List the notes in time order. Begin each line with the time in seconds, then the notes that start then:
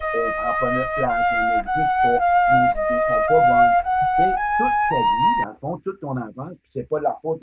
0.00 D#5
1.08 F5
1.65 F#5
2.19 F5
2.74 D#5
3.27 F5
3.83 F#5
4.36 G#5
4.90 A#5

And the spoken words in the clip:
On ne prend pas notre place, on n'existe pas, nos idées ne sont pas bonnes. Toute ta vie, dans le fond, toute ton enfance, puis c'est pas de la faute